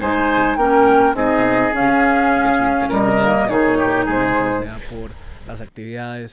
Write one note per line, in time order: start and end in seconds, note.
0.00 0.56 G#3
0.00 0.58 D#4
0.00 0.57 C5
0.00 0.56 G#5
0.56 1.14 A#3
0.56 1.14 C#4
0.56 1.16 A#4
0.56 1.14 G5
1.14 1.72 C4
1.14 1.72 D#4
1.14 2.89 G#4
1.14 1.73 D#5
1.72 3.18 C#4
1.72 2.89 C#4
1.72 2.91 F5
2.89 3.49 G3
2.89 3.47 A#4
2.89 3.49 D#5
3.21 3.49 A#3
3.48 4.07 D#3
3.48 4.65 D#4
3.48 3.77 G#4
3.48 4.07 C#5
3.78 4.05 G4
4.05 4.65 G#3
4.05 4.63 G#4
4.05 4.69 C5